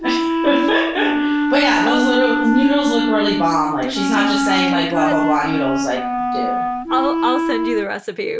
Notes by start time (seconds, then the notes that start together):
0.00 E4
0.93 D4
3.91 C#4
4.90 D4
5.40 C#4
5.90 B3
6.85 E4